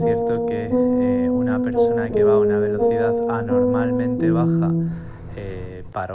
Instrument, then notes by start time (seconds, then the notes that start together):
tuba
0.00 A#3
0.70 B3
1.73 A#3
2.12 G#3
2.78 A#3
3.49 B3
4.18 E3